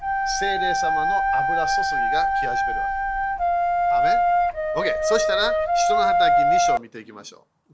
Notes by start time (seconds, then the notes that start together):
0.00 G5
3.38 F5
4.52 D#5
5.66 F5